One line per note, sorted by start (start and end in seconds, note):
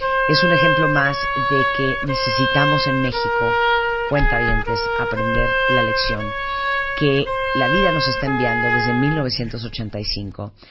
0.00 1.03 C5
1.03 2.06 C#5
2.07 3.11 C5
3.12 4.13 A#4
4.13 4.65 G#4
4.66 5.15 A#4
5.15 6.17 C5
6.17 7.21 C#5
7.25 8.25 C5
8.25 9.29 G#4